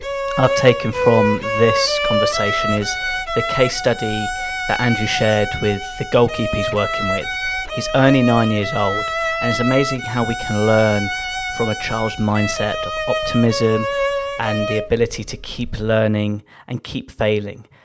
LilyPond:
\new Staff \with { instrumentName = "violin" } { \time 4/4 \tempo 4 = 129 cis''2 b'4 cis''4 | d''4 e''4 fis''4 e''4 | fis''1~ | fis''4. dis''4 e''4 fis''8~ |
fis''8 dis''2 e''4.~ | e''4. fis''2~ fis''8~ | fis''2~ fis''8 e''8 dis''4~ | dis''4 cis''2 dis''4 | }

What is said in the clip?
I've taken from this conversation is the case study that Andrew shared with the goalkeeper he's working with. He's only nine years old, and it's amazing how we can learn from a child's mindset of optimism and the ability to keep learning and keep failing.